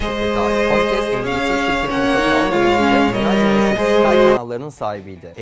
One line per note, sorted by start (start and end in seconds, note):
0.00 1.23 G#3
0.00 1.88 G#4
0.00 1.24 C5
0.00 1.25 D#5
1.23 1.85 C#4
1.23 3.74 C#5
1.23 1.88 F5
1.88 2.52 A#3
1.88 2.18 C#4
1.88 2.51 F#5
2.18 2.49 D#4
2.51 3.13 G#3
2.51 2.79 F4
2.51 3.13 F5
2.79 3.10 C#4
3.12 3.76 G3
3.12 3.75 A#4
3.12 4.37 D#5
3.76 4.37 G#3
3.76 4.06 G#4
3.76 4.37 C5
4.06 4.37 F#4